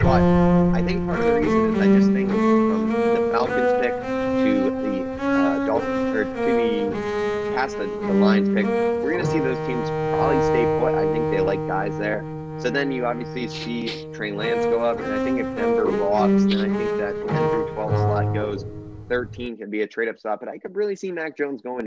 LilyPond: \new Staff \with { instrumentName = "double bass" } { \time 4/4 \tempo 4 = 104 f2 ais8 a8 g4 | a4 ais4 b4 c'4~ | c'4 cis'4 c'4 ais4 | gis2 g4 ais4 |
dis1~ | dis1~ | dis4 ais4 c'4 ais8 gis8 | g4 gis4 dis4 gis,4 | }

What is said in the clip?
But I think part of the reason is I just think from the Falcons pick to the uh, Dolphin or to the past the, the Lions pick, we're going to see those teams probably stay put. I think they like guys there. So then you obviously see Trey Lance go up. And I think if Denver balks, then I think that 10 through 12 slot goes. 13 could be a trade up spot, but I could really see Mac Jones going